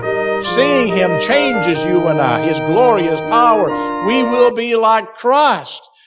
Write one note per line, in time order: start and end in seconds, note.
0.00 0.45 G3
0.00 0.44 D#4
0.00 0.43 A#4
0.00 0.43 D#5
0.43 0.86 F3
0.43 0.87 F4
0.43 0.88 G#4
0.43 0.86 D5
0.86 1.28 G3
0.86 1.51 D#4
0.86 1.31 A#4
0.86 1.32 D#5
1.29 1.51 G#3
1.29 1.52 C5
1.29 1.73 F5
1.51 1.73 A#3
1.51 1.73 D4
1.51 4.09 A#4
1.73 3.23 D#3
1.73 3.66 D#4
1.73 3.44 G5
3.24 3.66 D#4
3.44 3.66 G#5
3.67 4.09 D4
3.67 4.51 F4
3.67 4.51 A#5
4.09 4.51 A#3
4.09 4.51 D5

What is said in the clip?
Seeing Him changes you and I. His glory, His power. We will be like Christ.